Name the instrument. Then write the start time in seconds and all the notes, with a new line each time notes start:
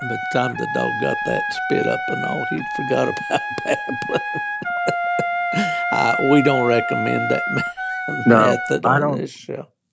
trumpet
0.00 F#5
0.54 G#5
1.54 F#5
2.58 G#5
4.64 F5
7.75 F#5